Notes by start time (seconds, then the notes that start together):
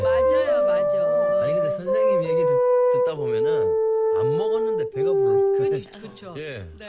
0.00 C5
0.45 D5
1.84 C5
2.23 B4
3.15 A4
4.93 G4